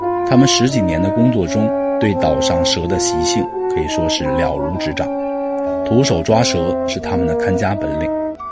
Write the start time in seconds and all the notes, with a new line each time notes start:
0.01 F4
0.69 D#4
1.40 C#4
2.09 C4
2.79 F4
3.51 F#4
3.86 D#4
4.17 C4
4.53 C#4
4.72 D#4
4.89 C#4
6.27 C4
6.99 A#3
7.66 D#4